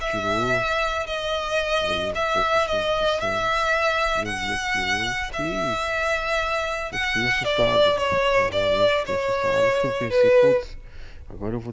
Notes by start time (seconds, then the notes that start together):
0.00 E5
1.06 D#5
2.15 E5
2.67 D#5
3.20 E5
4.25 F#5
5.33 E5
6.91 F#5
7.44 D5
7.97 C#5
8.51 D5
9.06 C#5
10.10 B4